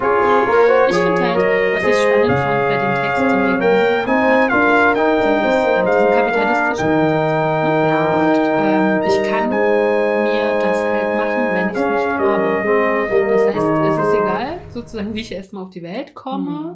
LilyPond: <<
  \new Staff \with { instrumentName = "trumpet" } { \time 4/4 \tempo 4 = 133 cis''2. dis''4~ | dis''4 f''2. | g''4 gis''4 f''4 g''4~ | g''4 f''2 g''4~ |
g''1 | ais''4 gis''2.~ | gis''2 f''4 dis''4~ | dis''2 cis''4 c''4 | }
  \new Staff \with { instrumentName = "horn" } { \time 4/4 gis'4 ais'8 c''8 cis''2 | c''4 cis''2.~ | cis''4 c''4 ais'2 | c''2 ais'2~ |
ais'1~ | ais'4 c''2.~ | c''2 gis'4 ais'4 | gis'4 ais'4 gis'8 g'8 gis'4 | }
  \new Staff \with { instrumentName = "trombone" } { \time 4/4 f'4. fis'8 gis'4 ais'4 | gis'1 | ais'4 dis'4 f'4 dis'4~ | dis'2 d'4 dis'4~ |
dis'1~ | dis'1~ | dis'2 cis'2 | c'4 ais4 dis'2 | }
  \new Staff \with { instrumentName = "tuba" } { \time 4/4 cis'8 c'8 ais4 f4 fis4 | gis4 cis2 c'4 | ais4 c'4 d'4 dis'8 d'8 | c'8 ais8 gis4 ais4 dis4~ |
dis2 dis'2 | g4 gis2.~ | gis2 cis'4 g4 | gis4 g4 dis4 gis4 | }
>>